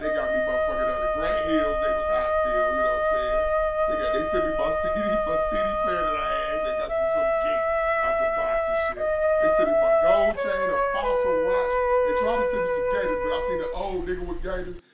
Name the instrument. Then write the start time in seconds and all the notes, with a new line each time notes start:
flute
0.00 D#5
6.88 E5
8.95 D#5
9.64 E5
10.35 C#5
11.03 B4